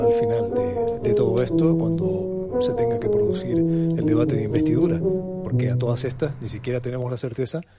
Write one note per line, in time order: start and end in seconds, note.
0.00 0.50 A#3
0.52 0.75 B3
0.75 1.00 A#3
1.02 1.23 G#3
1.23 1.48 F#3
1.49 1.99 E3
1.99 2.49 F#3
2.52 2.76 B3
2.76 3.01 A#3
3.02 3.26 G#3
3.26 3.50 F#3
3.50 4.00 E3
4.01 4.25 D#3
4.25 4.50 C#3
4.51 4.74 D#3
4.74 4.99 E3
5.02 5.50 F#3
5.50 6.00 B2